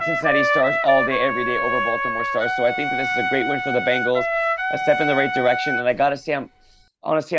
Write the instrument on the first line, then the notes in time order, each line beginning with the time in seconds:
trumpet
0.00 E5
0.24 D5
0.63 E5
0.87 D5
1.09 C#5
2.40 F#5
4.14 E5
4.57 F#5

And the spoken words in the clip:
Cincinnati stars all day, every day over Baltimore stars. So I think that this is a great win for the Bengals, a step in the right direction. And I got to say, I'm honestly,